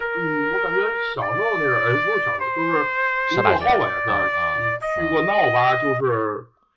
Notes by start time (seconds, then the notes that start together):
0.00 A#4
1.21 D5
2.40 C5
3.60 D5
4.81 D#5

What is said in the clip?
嗯，我感觉小时候那阵儿，哎，不是小时候，就是上大学工作后吧，也是啊啊嗯去过闹吧，就是